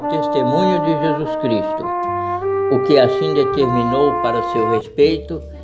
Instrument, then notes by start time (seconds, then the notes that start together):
trombone
0.00 D4
1.23 D#4
1.81 F4
2.41 G4
3.61 F4